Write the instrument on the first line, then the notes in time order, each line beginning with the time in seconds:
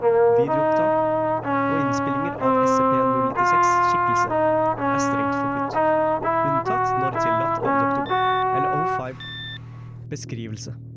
trombone
0.00 A#3
0.47 D#4
1.43 C#4
2.39 C4
3.36 F4
4.29 D#4
4.77 C#4
5.73 D#4
6.23 E4
6.65 F#4
7.14 E4
7.64 C#4
8.09 F#4